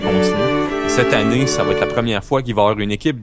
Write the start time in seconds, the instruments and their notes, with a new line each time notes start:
0.00 cello F#3, viola D4, violin A4 D5
0.32 cello D3, violin G4
0.51 violin F#4
0.69 cello A3, violin G4 E5
1.03 viola C#4
1.33 cello D3, viola A3, violin F#4 D5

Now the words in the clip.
continue. Et cette année, ça va être la première fois qu'il va y avoir une équipe